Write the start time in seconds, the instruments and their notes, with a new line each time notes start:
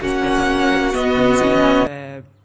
0.00 cello A#3, viola C#4, violin F#4 F#5
0.92 viola B3, cello B3, violin D#5
1.40 viola C#4